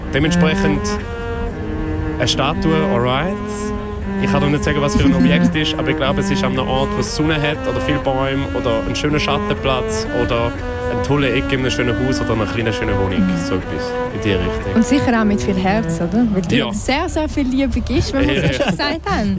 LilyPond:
\new Staff \with { instrumentName = "cello" } { \time 4/4 \tempo 4 = 119 dis8 f8 g8 gis8 ais4 dis4~ | dis4 g4 gis2 | g4 gis4 f4 dis4 | g4 gis4 ais4 c'4 |
cis'2 gis4 a4 | d'8 cis'8 b4 cis'4 d'4~ | d'8 cis'8 b4 cis'4 b4 | a4 b4 b,4 e4 | }